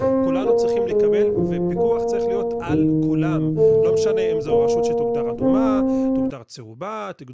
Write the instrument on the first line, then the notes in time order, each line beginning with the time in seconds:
tuba
0.00 C4
0.44 A#3
0.89 G#3
1.36 F3
1.75 A#3
2.69 D#3
3.55 A3
4.48 A#3
5.41 C4